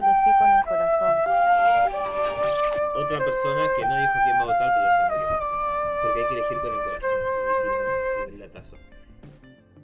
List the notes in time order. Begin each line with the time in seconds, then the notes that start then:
0.00 G5
0.65 E5
1.25 F5
1.92 D5
3.19 C5
3.81 G5
4.47 F5
5.09 D#5
5.40 D5
7.01 C5